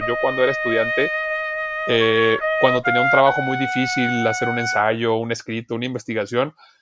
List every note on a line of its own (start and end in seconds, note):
0.00 1.99 D#5
1.99 2.39 C#5
2.40 2.80 D#5
2.84 3.24 F5
3.25 4.86 F#5